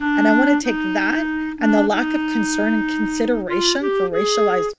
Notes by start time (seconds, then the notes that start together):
0.00 D4
0.62 D#4
1.58 D4
1.88 D#4
3.46 F4
3.80 G4
4.10 G#4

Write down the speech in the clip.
And I want to take that and the lack of concern and consideration for racialized